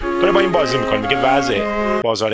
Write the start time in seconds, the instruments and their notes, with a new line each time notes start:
0.00 cello C#4, viola F4 G#4, flute C#5
0.49 cello C4, viola G#4, flute D#5
1.01 cello C#4, viola C#5, flute F5
1.53 cello G#3, viola C5, flute D#5
1.80 viola F#4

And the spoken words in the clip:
داره با این بازی می‌کنه. میگه وضع بازار